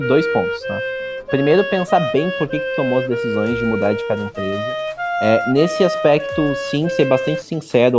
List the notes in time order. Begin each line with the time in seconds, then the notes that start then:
0.00 A#4
0.60 C5
1.27 C#5
1.87 D#5
2.15 C#5
2.49 C5
3.09 A#4
4.34 D#5
4.96 F5
5.55 D#5
6.16 C#5
6.82 C5